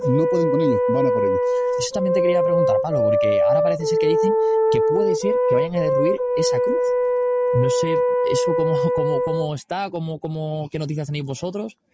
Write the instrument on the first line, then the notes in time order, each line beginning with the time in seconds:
horn
0.00 B4
1.90 C5
2.89 D5
3.79 A4
5.21 B4
5.73 C5
6.17 B4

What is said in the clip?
No pueden con ello, van a por ello. Eso también te quería preguntar, Pablo, porque ahora parece ser que dicen que puede ser que vayan a derruir esa cruz. No sé, eso cómo, cómo, cómo está, cómo, cómo, qué noticias tenéis vosotros.